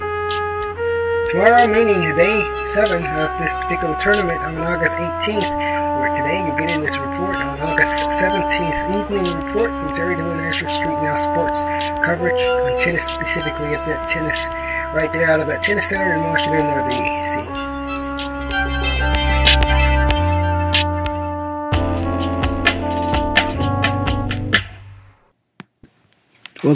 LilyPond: \new Staff \with { instrumentName = "trombone" } { \time 4/4 \tempo 4 = 79 gis'4 ais'4 gis'2 | fis'2 e'4 d'4~ | d'4 cis'4 d'2 | cis'2 d'2 |
b4 e'2.~ | e'4 d'2 cis'4~ | cis'4 d'2.~ | d'4 cis'4 d'4 cis'4 | }